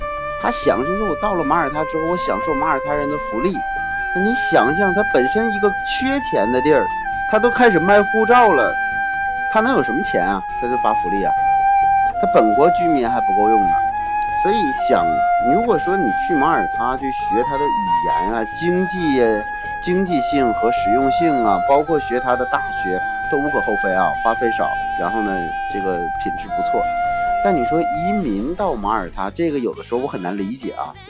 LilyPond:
\new Staff \with { instrumentName = "flute" } { \time 4/4 \tempo 4 = 68 d''2 c''2 | g''2. a''4 | g''2.~ g''8. gis''16~ | gis''8. g''4 f''4 g''4 gis''16~ |
gis''8. f''4 g''4. gis''8 ais''16~ | ais''8. gis''2 f''4~ f''16~ | f''8. g''2.~ g''16~ | g''2 f''2 | }